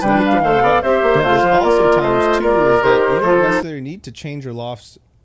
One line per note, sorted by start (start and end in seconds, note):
0.00 0.41 G3
0.00 0.43 D4
0.00 0.40 B4
0.00 0.21 G5
0.25 0.82 F5
0.43 0.61 A3
0.43 0.84 A4
0.43 0.62 C5
0.61 0.81 B3
0.61 0.82 D5
0.82 1.02 C4
0.82 1.24 G4
0.82 1.61 C5
0.82 1.22 E5
1.02 1.22 A#3
1.23 1.42 A3
1.23 2.81 F4
1.23 1.64 F5
1.42 1.62 F3
1.61 2.01 A#3
1.61 2.01 A#4
1.61 2.00 D5
2.00 2.41 A3
2.00 2.41 C5
2.00 2.40 D#5
2.41 2.81 A#3
2.41 3.21 A#4
2.41 2.83 D5
2.81 3.22 D#3
2.81 3.21 G4
2.81 3.63 C5
3.22 3.62 F3
3.22 3.42 F4
3.22 3.62 A4
3.42 3.62 D#4